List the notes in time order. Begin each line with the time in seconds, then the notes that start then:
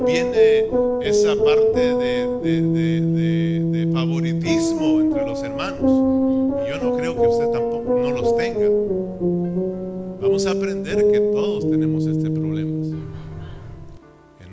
0.00 B3
0.33 A3
0.71 B3
1.04 G#3
1.38 A3
1.73 B3
2.41 E3
4.46 E4
4.76 D#4
5.10 C#4
5.80 C4
6.48 C#4
6.81 B3
7.17 A#3
7.86 B3
8.22 A#3
8.54 G#3
8.87 F#3
9.20 F3
9.54 F#3
10.21 G3
10.90 G#3
11.58 D#3